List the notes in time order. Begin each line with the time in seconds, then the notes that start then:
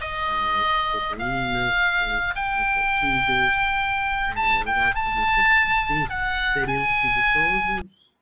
0.00 D#5
1.19 F5
2.35 G5
4.35 A5
4.66 G5
4.94 A5
6.09 F#5
6.67 G#5